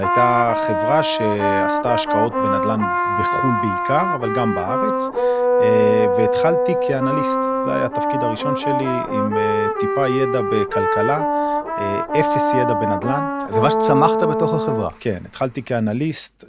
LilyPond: \new Staff \with { instrumentName = "trombone" } { \time 4/4 \tempo 4 = 129 f'4 dis'2 d'4 | dis'8 d'8 c'4 f'2~ | f'4 g'4 c'4 b4~ | b2. c'4~ |
c'4 d'4 c'8 d'8 e'8 c'8 | a'4 g'2 a'4 | d'4 e'4 d'2 | cis'4 a2. | }